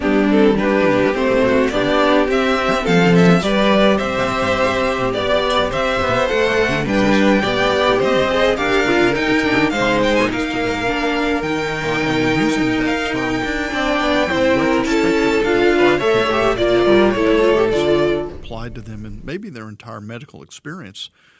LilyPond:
<<
  \new Staff \with { instrumentName = "violin" } { \time 4/4 \tempo 4 = 105 g'8 a'8 b'4 c''4 d''4 | e''4 f''8 e''8 d''4 e''4~ | e''4 d''4 e''4 fis''4 | g''2 dis''4 f''4 |
g''4 f''8 g''16 gis''16 f''2 | g''2~ g''8 f''8 g''4~ | g''2 a''4 f''4 | e''4 d''4 cis''4 d''4 | }
  \new Staff \with { instrumentName = "violin" } { \time 4/4 d'4 g'4. fis'8 g'4~ | g'4 a'4 b'4 c''4~ | c''4 d''4 c''2 | b'4 d''4 c''4 ais'4~ |
ais'4 c''4 ais'2~ | ais'1 | d''4 c''8 ais'8 a'4. b'8 | cis''4 d''8 ais'8 a'2 | }
  \new Staff \with { instrumentName = "viola" } { \time 4/4 b8 c'8 d'4 c'4 d'4 | c'2 g'2~ | g'2. a'4 | d'4 g'4. gis'8 g'8 f'8 |
dis'8 d'8 dis'2 d'4 | dis'1 | d'4 e'2 f'4 | a'8 g'8 f'4 e'8 f'16 g'16 f'4 | }
  \new Staff \with { instrumentName = "cello" } { \time 4/4 g2 a4 b4 | c'4 f4 g4 c'4~ | c'4 b4 c'8 b8 a4 | g4 b4 c'4 d'4 |
dis'4 gis4 ais2 | dis2 dis'4. d'8 | c'8 b8 c'4 cis'4 d'4 | a4 ais8 g8 a4 d4 | }
>>